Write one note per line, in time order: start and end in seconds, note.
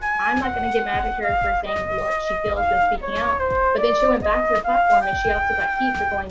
0.01 0.41 G#5
0.41 1.22 F#5
1.22 1.63 F5
1.65 2.56 D#5
2.56 2.97 F5
3.01 3.39 C#5
3.39 3.77 C5
3.77 4.18 D5
4.21 4.62 D#5
4.63 5.01 F5
5.01 6.24 G5